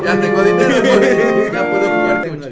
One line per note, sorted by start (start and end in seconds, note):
0.00 0.40 G3
0.00 0.75 F4
0.00 0.74 G#4
0.00 0.76 D5
0.40 0.74 F3
0.74 1.11 G3
0.74 1.12 A#3
0.74 1.49 G4
0.74 1.52 D#5
1.11 1.49 A3
1.11 1.50 C4
1.51 1.88 A#3
1.51 2.23 D4
1.51 2.23 F4
1.51 2.23 F5
1.88 2.23 A3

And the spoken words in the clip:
Ya tengo dinero, ya puedo jugar ya tengo coach".